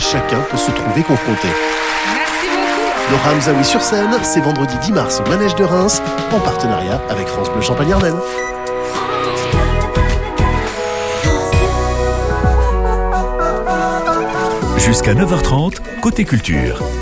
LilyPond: <<
  \new Staff \with { instrumentName = "flute" } { \time 4/4 \tempo 4 = 123 dis''4 f''4 g''2~ | g''4 f''4 dis''4 f''4 | g''2 dis''2 | e''4 fis''4 dis''2~ |
dis''1~ | dis''4 b'4 e''2 | dis''4 cis''2 dis''4 | e''4 cis''4 b'4 a'4 | }
  \new Staff \with { instrumentName = "flute" } { \time 4/4 ais'1~ | ais'2 c''4 ais'4~ | ais'2 c''2 | cis''2 b'2~ |
b'1~ | b'4 fis'4 b'4 cis''4~ | cis''8 b'4. ais'4 b'4~ | b'4 a'4 fis'2 | }
  \new Staff \with { instrumentName = "saxophone" } { \time 4/4 g'4 f'4 dis'2~ | dis'4 f'4 g'4 f'4 | dis'2 g'4 gis'4~ | gis'4 fis'2.~ |
fis'1~ | fis'4 dis'4 gis'4 fis'4~ | fis'4 gis'4 fis'2 | e'2 d'4 cis'4 | }
  \new Staff \with { instrumentName = "bassoon" } { \time 4/4 dis'4 d'4 dis'4 dis4 | dis'4 d'4 c'4 d'4 | dis'2 c'4 gis4 | cis'4 ais4 b2~ |
b1~ | b4. a8 gis4 ais4 | b4 e4 fis4 b8 a8 | gis4 a4 b4 fis4 | }
>>